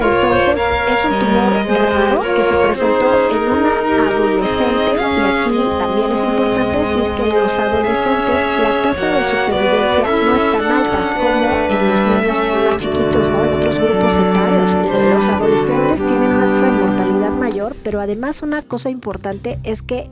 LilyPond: <<
  \new Staff \with { instrumentName = "violin" } { \time 4/4 \tempo 4 = 109 cis''4 f''4 dis''2 | cis''4 c''4 ais'2 | dis''4 f''4 dis''2~ | dis''2~ dis''16 e''4.~ e''16~ |
e''16 fis''4 d''4 e''4 fis''8.~ | fis''4~ fis''16 e''2 d''8.~ | d''2. c''8 b'8 | a'8 b'8 g'2. | }
  \new Staff \with { instrumentName = "clarinet" } { \time 4/4 ais'8 c''8 cis''2 c''4 | ais'4 gis'2 g'4 | gis'1~ | gis'4~ gis'16 c''4 cis''4.~ cis''16~ |
cis''4~ cis''16 b'4 a'4.~ a'16~ | a'16 b'2 a'8 g'8 fis'8.~ | fis'4 a'2 g'4 | fis'4 d'2. | }
  \new Staff \with { instrumentName = "saxophone" } { \time 4/4 f'4 ais'2 gis'8 g'8 | f'4 dis'2.~ | dis'4 cis'4 c'2~ | c'4~ c'16 gis'2~ gis'8.~ |
gis'16 fis'2 e'4 d'8.~ | d'2~ d'16 cis'4 a8.~ | a4~ a16 d'2~ d'8.~ | d'8 c'8 b2. | }
  \new Staff \with { instrumentName = "cello" } { \time 4/4 ais2 g4 gis4 | ais4 c'8 cis'8 dis'2 | c'4 cis'4 gis2~ | gis2~ gis16 cis'4.~ cis'16~ |
cis'16 ais4 b4 cis'4 d'8 cis'16~ | cis'16 b8 a8 g4 a4 d8.~ | d4~ d16 fis4.~ fis16 g4 | d4 g2. | }
>>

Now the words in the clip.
Entonces es un tumor raro que se se presentó en una adolescente y aquí también es importante decir que en los adolescentes la tasa de supervivencia no es tan alta como en los niños más chiquitos, ¿no? En otros grupos etarios. Los adolescentes tienen una tasa de mortalidad mayor, pero además una cosa importante es que